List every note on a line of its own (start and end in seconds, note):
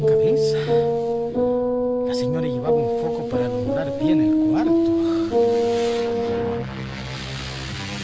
0.00 0.66 A3
0.67 1.32 A#3
1.34 2.65 B3
2.65 3.31 A#3
3.31 3.64 B3
3.66 3.99 C#4
3.99 4.63 D#4
4.63 5.29 E4
5.31 6.63 A#3